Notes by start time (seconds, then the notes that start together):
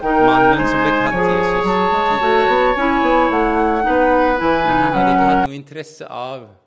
0.00 D#3 D#4 A#4 G5
0.55 G#3 C5 G#5
1.10 F3 G#4 C#5
1.63 F#3 A5
1.91 G#3
2.19 A3 F#4
2.47 B3
2.75 C#4 E4 G#5
3.01 B3
3.30 A3 F#5
3.81 D#4 B4
3.87 B3
4.36 E3 E4 G#5
4.64 D#4
4.92 F#3 C#4 F#5
5.18 A#4